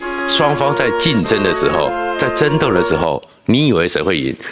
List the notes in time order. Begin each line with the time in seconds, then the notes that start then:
0.00 C#4 F4 G#4 C#5
0.61 A#3 A#4
1.22 A3 F#4 C5 D#5
1.53 C#5
1.82 F4 C5 F5
2.13 D#5
2.44 A#3 A#4 C#5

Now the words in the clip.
双方在竞争的时候，在争斗的时候，你以为谁会赢？